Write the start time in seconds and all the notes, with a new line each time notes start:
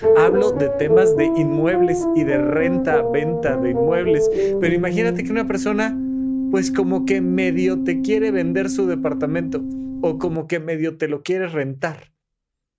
0.02 A3
0.32 B3
0.55 C#4
0.88 A3
1.16 E4
1.72 F4
2.00 E4
2.29 D4
2.58 C4
2.89 A#3
3.47 C4
3.74 A#3
4.04 A3
4.34 G3
4.64 F3
5.19 C4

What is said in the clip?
hablo de temas de inmuebles y de renta, venta de inmuebles. Pero imagínate que una persona pues como que medio te quiere vender su departamento o como que medio te lo quiere rentar.